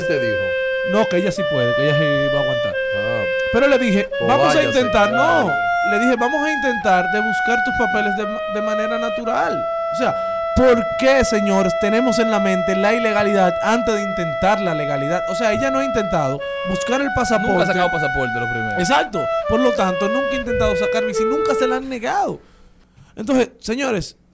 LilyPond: \new Staff \with { instrumentName = "clarinet" } { \time 4/4 \tempo 4 = 88 c''2 d''2 | c''2 cis''4 dis''8 f''16 fis''16 | f''4 gis''4 fis''2 | dis''4. e''2~ e''8~ |
e''1~ | e''1 | cis''4 fis''2. | e''8 d''8 cis''4 b'4 a'4 | }